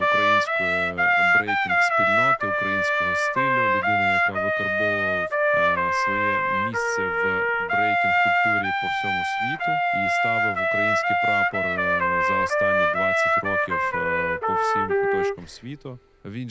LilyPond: \new Staff \with { instrumentName = "trumpet" } { \time 4/4 \tempo 4 = 125 d''4 e''4 f''4 g''8 f''8 | e''4 d''2 c''4 | f''4 dis''2 d''4 | c''2 ais'2 |
f''2 g''2 | f''2 e''4 f''4 | e''8 d''8 c''4 d''4 e''4 | d''8 c''8 b'4 a'4 g'4 | }